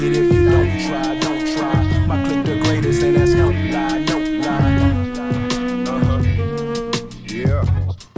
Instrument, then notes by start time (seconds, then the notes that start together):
viola
0.00 F4
0.68 D#4
2.10 C#4
2.46 D#4
2.83 F4
3.55 D#4
4.60 C#4
4.92 B3
6.37 A#3